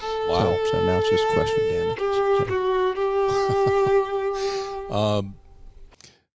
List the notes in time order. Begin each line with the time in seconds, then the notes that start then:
0.00 A4
1.98 G4
2.49 F#4
2.95 G4